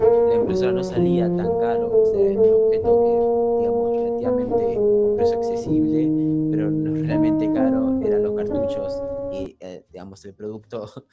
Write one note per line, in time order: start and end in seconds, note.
0.00 0.46 A#3
0.47 0.94 F#3
0.96 1.43 F3
1.43 1.90 A#3
1.90 2.13 A3
2.13 2.35 G3
2.35 2.83 A3
2.83 4.23 A#3
4.23 4.47 B3
4.50 4.74 A#3
4.74 5.18 G#3
5.18 5.65 A#3
5.66 7.08 D#3
7.10 7.55 D#4
7.55 8.01 C4
8.01 8.48 G#3
8.50 9.44 C#4